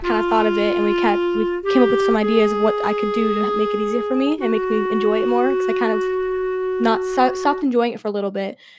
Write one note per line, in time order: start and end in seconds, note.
0.02 1.63 F4
1.63 2.17 G4
2.19 4.37 G#4
4.38 7.65 F#4